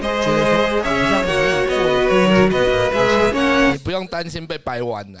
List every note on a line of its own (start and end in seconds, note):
0.00 0.83 G#3
0.00 1.27 G#4
0.00 0.82 C5
0.00 0.83 D#5
0.82 1.23 C#4
0.82 1.86 C#5
0.82 1.25 E5
1.23 1.65 A#3
1.23 2.93 F#4
1.23 1.67 F#5
1.68 2.09 B3
1.68 2.08 D#5
1.87 2.28 B4
2.08 2.52 F#3
2.08 2.50 C#5
2.28 2.49 A#4
2.50 2.69 B3
2.50 3.32 B4
2.50 2.92 D#5
2.69 2.90 A#3
2.92 3.33 G#3
2.92 3.32 G#4
2.92 3.34 E5
3.32 3.74 A#3
3.32 3.74 C#4
3.32 3.74 C#5
3.32 3.75 F#5